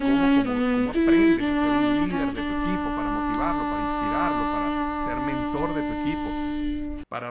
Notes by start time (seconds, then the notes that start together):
0.00 C#4
0.45 B3
0.94 E4
1.39 D4
2.10 C#4
2.36 D4